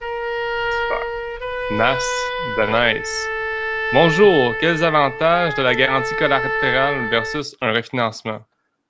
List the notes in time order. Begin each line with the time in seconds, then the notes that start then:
0.00 A#4
1.40 B4
2.81 A4
5.30 G#4
5.64 A4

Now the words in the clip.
Super. Nas de Bonjour. Quels avantages de la garantie collatérale versus un refinancement?